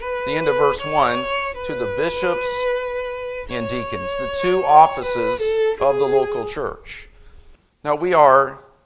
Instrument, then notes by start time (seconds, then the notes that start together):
violin
0.00 B4
0.78 C#5
1.54 B4
3.49 C#5
5.01 B4
5.38 A4
5.78 G#4